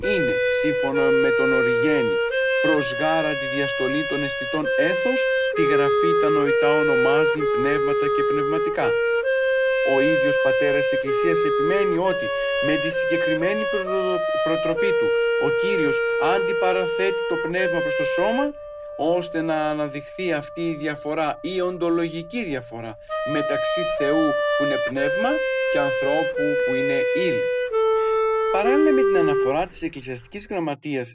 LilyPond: \new Staff \with { instrumentName = "clarinet" } { \time 4/4 \tempo 4 = 65 b'4 ais'4. c''8 cis''4~ | cis''4 c''4 gis'4 ais'4 | gis'4. ais'8 c''2 | gis'4 cis''4 c''8 cis''8 dis''4 |
ais'2. c''4 | d''1~ | d''4 dis''4 d''4 c''4~ | c''8 b'4. a'4 g'4 | }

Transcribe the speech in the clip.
είναι σύμφωνα με τον Οριγένη προς γάρα τη διαστολή των αισθητών έθος τη γραφή τα νοητά ονομάζει πνεύματα και πνευματικά. Ο ίδιος πατέρας της Εκκλησίας επιμένει ότι με τη συγκεκριμένη προτροπή του ο Κύριος αντιπαραθέτει το πνεύμα προς το σώμα ώστε να αναδειχθεί αυτή η διαφορά, η οντολογική διαφορά μεταξύ Θεού που είναι πνεύμα και ανθρώπου που είναι ύλη. Παράλληλα με την αναφορά της εκκλησιαστικής γραμματείας